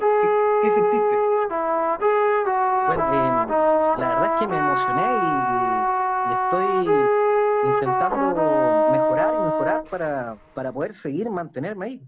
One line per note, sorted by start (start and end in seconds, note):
0.00 1.50 G#4
1.50 2.00 E4
2.01 2.45 G#4
2.45 2.95 F#4
2.97 3.47 E4
3.48 3.98 D#4
3.99 4.49 E4
4.49 6.85 F#4
6.85 7.85 G#4
7.85 8.10 F#4
8.14 8.35 C#4
8.35 9.85 D#4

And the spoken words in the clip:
¿Qué, qué sentiste? Bueno, eh, la verdad es que me emocioné y, y estoy intentando mejorar y mejorar para, para poder seguir mantenerme ahí.